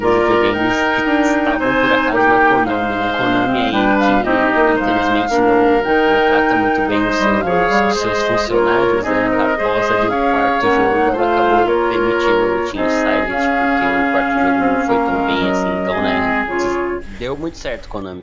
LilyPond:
<<
  \new Staff \with { instrumentName = "flute" } { \time 4/4 \tempo 4 = 113 d''4 g''2 gis''4 | g''4 f''2 g''8 f''8 | dis''4 f''2 g''4~ | g''4 dis''4 f''4 dis''4 |
cis''4 dis''2 f''4 | fis''4 f''4 cis''2 | dis''4 f''2.~ | f''4 dis''2 cis''4 | }
  \new Staff \with { instrumentName = "oboe" } { \time 4/4 ais'2. c''4 | g'4 c''2 b'4 | g'4 c''4 ais'2~ | ais'4 c''4 cis''4 c''4 |
ais'4 gis'8 ais'8 c''4 cis''4~ | cis''4 c''4 ais'2 | gis'1 | ais'2 gis'2 | }
  \new Staff \with { instrumentName = "clarinet" } { \time 4/4 f'4 dis'2.~ | dis'2 d'8 c'8 d'4 | dis'2 d'4 dis'4~ | dis'2 gis'2 |
f'4 dis'4 gis'2 | cis'8 dis'8 f'2. | dis'4 cis'2.~ | cis'2 c'4 f'4 | }
  \new Staff \with { instrumentName = "bassoon" } { \time 4/4 ais4 dis'4 d'4 c'4 | ais4 gis2 g4 | c'8 ais8 gis4 ais4 dis4~ | dis4 gis8 g8 f8 g8 gis4 |
ais4 c'4 gis4 cis'4 | ais4 a4 ais2 | c'4 cis'4 cis4 cis'8 c'8 | ais8 gis8 fis4 gis4 cis4 | }
>>